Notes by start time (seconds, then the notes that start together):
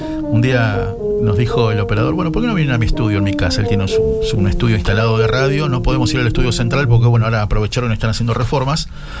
0.00 D#4
0.22 D4
0.48 C4
0.73 A#3
0.98 G#3
1.48 A#3
1.93 D#3
2.94 D#4
3.18 D4
3.42 C4
3.62 A#3
3.89 A3
4.35 F3
4.87 A#3
5.10 A3
5.37 G3
5.61 F3
5.87 D#3
6.33 F3
6.82 A#2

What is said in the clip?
un día, nos dijo el operador, bueno, ¿por qué no vienen a mi estudio en mi casa? Él tiene su, su- un estudio instalado de radio, no podemos ir al estudio central porque, bueno, ahora aprovecharon y están haciendo reformas.